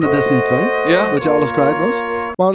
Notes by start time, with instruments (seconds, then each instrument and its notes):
0.00 tuba A3, trombone F#4, horn C5, trumpet D#5
1.16 tuba A#3, trombone F4, horn A#4, trumpet C#5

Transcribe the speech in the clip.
naar Destiny 2. Ja? Dat je alles kwijt was. Maar